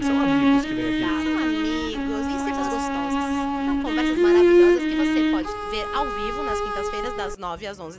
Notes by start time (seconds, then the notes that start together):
0.00 C#4
0.63 D#4
1.94 C#4
3.86 D#4
4.16 F4
4.77 D#4
5.44 G#4